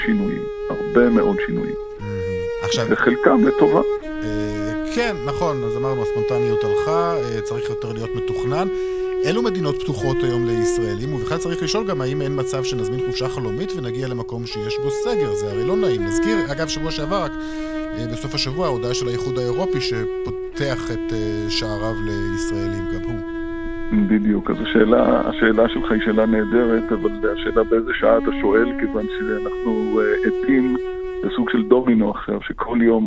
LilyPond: \new Staff \with { instrumentName = "viola" } { \time 4/4 \tempo 4 = 60 gis'2 ais'4 gis'4 | dis'4 gis'2. | fis'2 f'4 fis'4~ | fis'2~ fis'8 gis'4 fis'8 |
e'8 dis'2 fis'4.~ | fis'8 e'2.~ e'8~ | e'8 dis'4 e'2~ e'8 | cis'4 fis'2. | }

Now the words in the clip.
שינויים, הרבה מאוד שינויים. עכשיו... וחלקם לטובה. אה, כן, נכון, אז אמרנו, הספונטניות הלכה, אה, צריך יותר להיות מתוכנן. אילו מדינות פתוחות היום לישראלים, ובכלל צריך לשאול גם האם אין מצב שנזמין חופשה חלומית ונגיע למקום שיש בו סגר, זה הרי לא נעים. נזכיר, אגב, שבוע שעבר רק בסוף השבוע, ההודעה של האיחוד האירופי שפותח את אה, שעריו לישראלים, גם הוא. בדיוק, אז השאלה, השאלה שלך היא שאלה נהדרת, אבל השאלה באיזה שעה אתה שואל, כיוון שאנחנו uh, עדים לסוג של דומינו עכשיו, שכל יום